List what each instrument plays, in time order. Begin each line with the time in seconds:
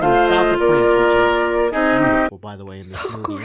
0.00 bassoon A3, clarinet F4, oboe C5, flute F5
0.27 flute D#5
0.59 bassoon A#3, oboe A#4, flute D5
1.71 bassoon C4, clarinet D#4, oboe G#4, flute D#5
2.00 oboe G4